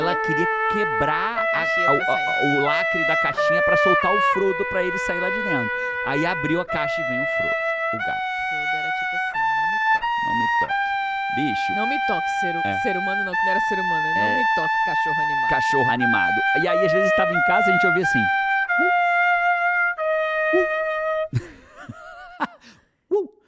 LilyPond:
\new Staff \with { instrumentName = "trumpet" } { \time 4/4 \tempo 4 = 90 a'2 e''4 fis''4 | e''4 d''4 cis''8 b'4.~ | b'2 e''2 | fis''2 a''4 ais''4 |
g''1 | a''1 | g''4 dis''4 f''4 g''4 | f''2 dis''2 | }